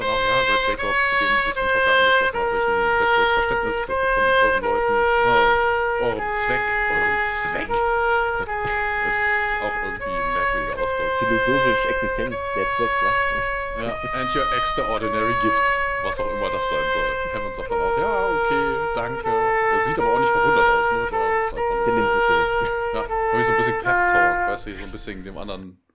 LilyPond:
\new Staff \with { instrumentName = "oboe" } { \time 4/4 \tempo 4 = 78 c''4 cis''4 c''4 ais'4~ | ais'4 c''4 ais'2 | gis'2 ais'4 gis'4~ | gis'4 cis''4 c''2 |
cis''2 dis''4. cis''8~ | cis''4 c''2 ais'4~ | ais'4 a'4 ais'4. a'8 | ais'2 a'4 f'4 | }